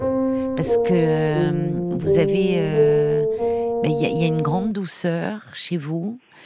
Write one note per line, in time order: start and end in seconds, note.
0.00 0.66 C4
0.66 1.34 A#3
1.34 2.01 F3
2.04 2.72 G3
2.72 3.38 A3
3.38 4.71 A#3